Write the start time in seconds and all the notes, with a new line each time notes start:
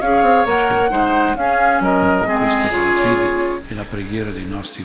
0.00 C#4 G#4 C#5 F5
0.22 C4
0.45 A#3 A#4 F#5
0.89 G#3 D#4 C5
1.34 C#4 G#4 F5
1.80 F#3 A#4 D#5
2.24 G#3 C4 G#4
2.70 C#3 F4 C#5